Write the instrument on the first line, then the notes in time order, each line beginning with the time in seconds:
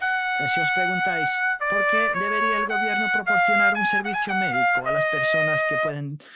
trumpet
0.00 F#5
1.59 D5
2.13 C#5
2.69 F#5
3.26 F5
3.74 G#5
4.04 F#5
4.13 G#5
4.28 F#5
4.53 F5
4.85 D#5